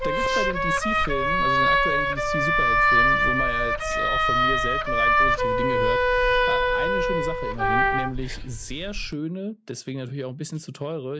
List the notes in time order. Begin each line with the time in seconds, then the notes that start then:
0.00 C5
0.53 C#5
0.80 D#5
1.08 C#5
2.16 D5
3.79 D#5
4.85 D5
5.37 B4
7.58 G4